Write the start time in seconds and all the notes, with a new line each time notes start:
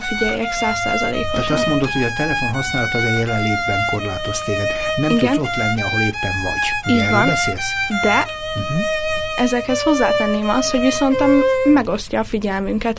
0.00 F#5
0.42 F5
1.12 D#5
1.84 G#5
2.53 F#5
3.26 F5
3.97 D#5
5.43 F5
5.76 G5
6.13 G#5
6.83 F5
7.56 G5
7.91 F5
8.25 D#5
9.68 D5
10.42 D#5
11.10 C5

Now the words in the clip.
figyeljek Tehát százszázalékosan. azt mondod, hogy a telefon használat az a jelenlétben korlátoz téged. Nem Igen. tudsz ott lenni, ahol éppen vagy. Ugye Így erről van. beszélsz? De Uh-huh. ezekhez hozzátenném azt, hogy viszont a- megosztja a figyelmünket